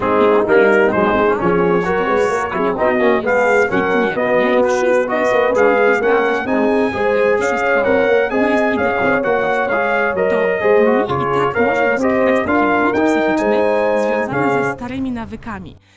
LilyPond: <<
  \new Staff \with { instrumentName = "trumpet" } { \time 4/4 \tempo 4 = 130 gis'4 ais'4 c''4 cis''4~ | cis''2 dis''4 f''4 | fis''4 dis''4 b'4 dis''4 | f''4 fis''4 gis''2 |
f''4 fis''4 gis''4 f''4 | fis''4 f''4 dis''2 | cis''4 f''4 dis''4 f''4 | g''4 gis''2 f''4 | }
  \new Staff \with { instrumentName = "horn" } { \time 4/4 dis'2. gis'4 | ais'8 b'8 ais'8 gis'8 fis'4 gis'4 | ais'4 fis'2 b'4~ | b'4 ais'4 gis'4 c''4 |
cis''2 dis''4 cis''4~ | cis''2. c''4 | gis'4 cis''4 c''4 ais'4~ | ais'4 c''2 gis'4 | }
  \new Staff \with { instrumentName = "trombone" } { \time 4/4 c'4 ais4 gis4 cis'4 | fis'4. e'8 dis'8 cis'8 b4 | cis'4 b2 fis'4 | gis'4 cis'4 dis'4 gis'4~ |
gis'4 ais'4 gis'2 | fis'4 gis'4 ais'4 gis'8 fis'8 | f'4 ais'4 g'4 f'4 | dis'2. cis'4 | }
  \new Staff \with { instrumentName = "tuba" } { \time 4/4 gis4 g4 fis8 gis8 f4 | fis8 gis8 ais8 fis8 b8 ais8 gis4 | fis4 b2~ b8 ais8 | gis4 ais4 c'4 gis4 |
cis'4 c'8 ais8 c'4 cis'8 c'8 | ais4 gis4 fis4 gis4 | cis4 ais4 c'4 d'4 | dis'4 gis2 cis4 | }
>>